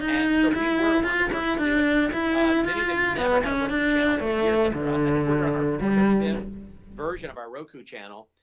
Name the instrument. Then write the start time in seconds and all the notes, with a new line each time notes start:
cello
0.00 D#4
0.54 E4
1.03 F4
1.33 E4
1.58 D4
2.12 E4
2.65 F4
3.17 B3
3.44 C#4
3.69 D4
4.19 A3
4.73 D3
5.80 G3